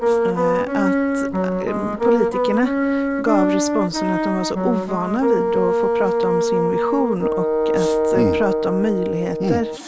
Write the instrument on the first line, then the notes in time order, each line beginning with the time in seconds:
bassoon
0.00 A#3
0.34 B3
0.65 C#4
1.32 F#3
1.65 G#3
1.98 A#3
2.31 B3
2.61 C#4
3.24 D4
3.93 D#4
4.54 F#3
4.86 G#3
5.21 A#3
7.19 D#3